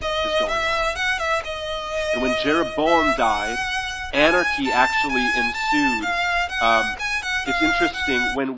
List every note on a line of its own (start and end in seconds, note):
0.01 0.48 D#5
0.48 0.95 E5
0.95 1.18 F#5
1.18 1.42 E5
1.44 2.85 D#5
2.85 3.17 E5
3.17 4.12 F#5
4.14 4.61 G#5
4.64 5.09 A5
5.09 5.54 G#5
5.54 6.01 A5
6.02 6.48 F5
6.48 6.96 F#5
6.99 7.22 G#5
7.22 7.45 F#5
7.45 7.92 F5
7.93 8.36 F#5